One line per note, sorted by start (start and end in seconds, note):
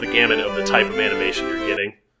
0.00 0.25 B3
0.00 0.44 D4
0.00 0.26 G4
0.00 0.45 G5
0.25 0.47 A3
0.25 0.45 A4
0.45 0.91 G3
0.45 0.90 G4
0.45 0.89 B4
0.45 0.68 D5
0.69 0.90 E5
0.90 1.10 A3
0.90 1.11 C4
0.90 1.34 A4
0.90 1.34 F5
1.10 1.32 B3
1.10 1.33 D4
1.34 1.56 C4
1.34 1.77 E4
1.34 1.56 G4
1.34 1.77 E5
1.57 1.77 A3
1.57 1.77 C5